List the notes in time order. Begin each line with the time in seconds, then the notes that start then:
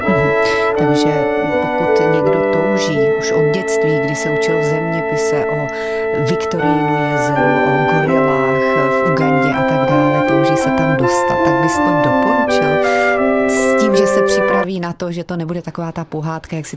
0.00 C#4 E4 A4 E5
0.75 D4 F#5
1.11 C#4
1.48 B3 B4
1.86 A3
2.21 G3 E5
2.93 A3 C#4 A4
6.58 D4 F#5
7.34 B3 G4 G5
8.05 C4 E5
9.20 F5
9.51 E4 C5 G5
9.89 D4 F4
10.26 E4 G4
10.61 C4 E4
10.98 F4 A5
11.37 E4
11.74 D4 D5
12.09 C4
12.46 B3 G4 G5
12.83 F5
13.17 C4 E5
13.55 C5
13.92 G3 D5
14.28 B4
14.48 F4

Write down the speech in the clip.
Mm-hmm. Takže pokud někdo touží už od dětství, kdy se učil v zeměpise o Viktorínu jezeru, o gorilách, horách v Ugandě a tak dále, touží se tam dostat, tak bys to doporučil s tím, že se připraví na to, že to nebude taková ta pohádka, jak si